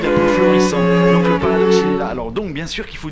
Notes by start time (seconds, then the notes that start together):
0.00 G#3 D4 F4 B4
0.36 F#3 F#4
0.69 F3 C#4 G#4 C#5
1.22 B4
1.39 F#3 F#4 A4